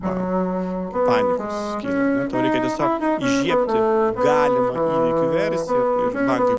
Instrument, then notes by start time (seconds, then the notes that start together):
bassoon
0.02 F#3
0.92 B3
1.38 G#3
1.82 C#4
2.33 D#4
2.78 E4
3.00 D#4
3.20 C#4
3.48 B3
3.66 A3
4.15 B3
4.73 E3
5.66 B3
6.13 C#4
6.36 B3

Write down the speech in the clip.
bankų, kai panikos kyla. Ne? Tau reikia tiesiog įžiepti galimą įvykių versiją ir bankai